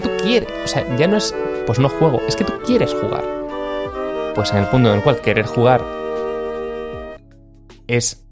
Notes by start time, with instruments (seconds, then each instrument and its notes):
0.00 bassoon F#3, horn F#4, viola A4, clarinet C#5
0.43 bassoon G#3, horn E4, viola B4, clarinet D5
0.87 bassoon A3, clarinet C#5
1.07 viola A4
1.30 bassoon D3, horn F#4, clarinet B4
1.73 bassoon E3, horn E4, viola G#4
2.15 bassoon A2, viola A4, clarinet C#5
2.42 viola G4
2.57 bassoon D3, horn D4, viola F#4, clarinet A4
3.47 bassoon B3, viola G4, clarinet D5
3.90 bassoon C4, horn D#4, clarinet D#5
4.13 bassoon A#3
4.35 bassoon G#3, viola C5, clarinet F5
4.78 bassoon A#3, horn D4, viola A#4
5.01 clarinet D#5
5.20 bassoon D#3, horn A#3, viola G4